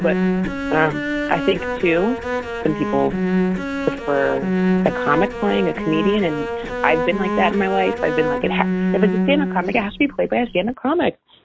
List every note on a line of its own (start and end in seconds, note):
0.00 0.44 F#3
0.47 0.91 C#4
0.91 1.32 D4
1.32 1.54 C#4
1.58 1.80 B3
1.81 2.22 A#3
2.22 2.43 B3
2.43 2.65 A#3
2.66 3.10 G#3
3.12 3.56 F#3
3.57 3.97 C#4
3.97 4.41 A#3
4.41 4.85 F#3
4.88 5.31 B3
5.31 5.75 A#3
5.77 6.19 G#3
6.19 6.63 A#3
6.68 7.10 B3
7.10 7.53 G#3
7.53 7.97 A#3
7.97 8.41 B3
8.41 9.74 F#3